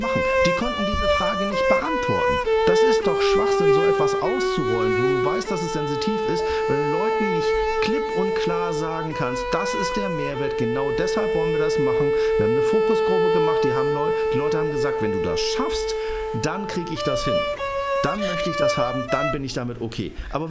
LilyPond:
\new Staff \with { instrumentName = "violin" } { \time 4/4 \tempo 4 = 99 c''4 d''4. c''8 b'4 | a'4 g'2 fis'4~ | fis'4 a'2.~ | a'2. b'4~ |
b'4 a'2.~ | a'1~ | a'1 | d''4 cis''4 d''4. e''8 | }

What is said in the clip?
machen? Die konnten diese Frage nicht beantworten. Das ist doch Schwachsinn, so etwas auszurollen, wo du weißt, dass es sensitiv ist, wenn du den Leuten nicht klipp und klar sagen kannst, das ist der Mehrwert, genau deshalb wollen wir wir das machen. Wir haben eine Fokusgruppe gemacht, die, haben Leu die Leute haben gesagt, wenn du das schaffst, dann kriege ich das hin dann möchte ich das haben, dann bin ich damit okay. Aber